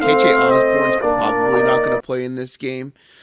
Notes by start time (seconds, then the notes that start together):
0.00 A3 C4 C5 F5
0.50 D#5
1.01 A#3 D4 A#4 D5
1.55 D#4